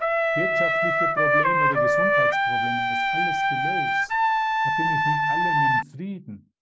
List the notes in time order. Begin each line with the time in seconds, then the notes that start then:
0.00 E5
1.16 D5
1.44 C5
1.74 D5
2.31 G5
4.09 A5